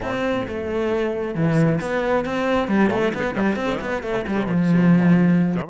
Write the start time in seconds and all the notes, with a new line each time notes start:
0.01 C4
0.48 A3
1.34 E3
1.80 B3
2.25 C4
2.68 G3
2.90 A3
3.13 B3
3.35 G3
3.56 C4
3.80 B3
4.03 A3
4.27 G3
4.46 F3